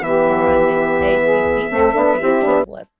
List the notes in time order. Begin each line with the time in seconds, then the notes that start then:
0.00 E3 B3 G4 E5
1.22 G#4
1.70 A3 C4 A4
1.93 B3 D4
2.18 C4 E4 G4
2.41 B3 D4